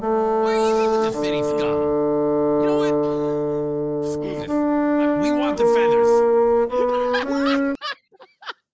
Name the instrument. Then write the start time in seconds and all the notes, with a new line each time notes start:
bassoon
0.00 A3
1.12 D3
4.46 D4
5.57 A#3
6.68 B3
7.21 C#4